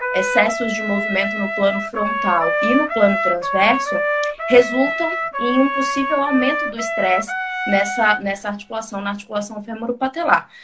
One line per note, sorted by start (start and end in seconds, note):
0.00 0.47 B4
0.47 1.92 E5
1.93 2.40 C#5
2.40 2.88 D5
2.89 3.37 E5
3.41 3.85 C#5
3.85 4.34 D5
4.39 5.32 E5
5.32 6.24 C#5
6.24 6.72 D5
6.77 7.26 E5
7.27 8.24 F#5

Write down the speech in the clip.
excessos de movimento no plano frontal e no plano transverso, resultam em um possível aumento do estresse nessa, nessa articulação, na articulação femoropatelar.